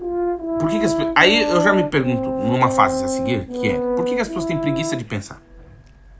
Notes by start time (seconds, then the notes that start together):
0.00 F4
0.38 E4
1.15 D4
1.93 C4
3.48 B3
4.25 E4